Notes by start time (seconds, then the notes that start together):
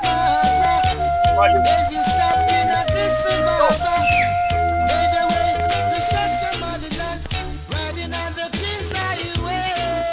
0.00 F#5
0.96 F5
1.91 F#5
2.83 D#5
3.78 F5